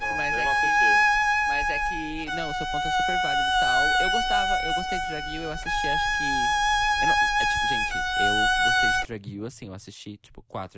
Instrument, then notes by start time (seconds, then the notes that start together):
violin
0.00 G#5
2.26 F#5
5.65 G#5
7.90 F#5